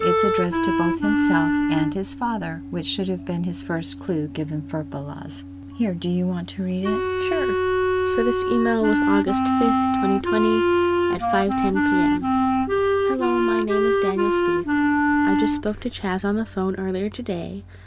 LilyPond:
\new Staff \with { instrumentName = "clarinet" } { \time 4/4 \tempo 4 = 123 a'4 e'4 d'2 | cis'1~ | cis'1~ | cis'2 fis'2~ |
fis'2 d'4 c'4~ | c'4 f'2 ais8 c'8 | d'4 c'4 g'4 f'4 | g'4 f'4 d'2 | }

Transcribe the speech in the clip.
It's addressed to both himself and his father, which should have been his first clue given FERPA laws. Here, do you want to read it? Sure. So this email was August 5th, 2020 at 5:10 p.m. Hello, my name is Daniel Spieth. I just spoke to Chaz on the phone earlier today,